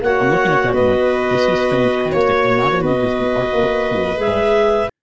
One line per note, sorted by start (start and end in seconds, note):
0.00 0.70 A#3
0.00 4.17 F#4
0.00 0.73 C#5
0.00 0.73 F#5
0.72 2.11 B3
0.72 2.12 B4
0.72 2.12 D#5
2.12 2.82 A#3
2.12 2.81 C#5
2.81 3.51 B3
2.81 4.90 B4
2.81 4.20 D#5
3.51 4.18 A#3
4.17 4.88 G#3
4.17 4.87 G#4
4.17 4.90 E5